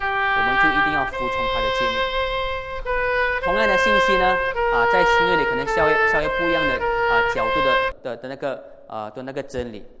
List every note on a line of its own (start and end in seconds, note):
0.00 1.11 G4
1.11 2.81 C5
2.85 3.41 B4
3.41 4.54 C5
4.54 5.65 A#4
5.65 6.22 A4
6.23 6.79 C5
6.79 7.35 A#4
7.35 7.92 C5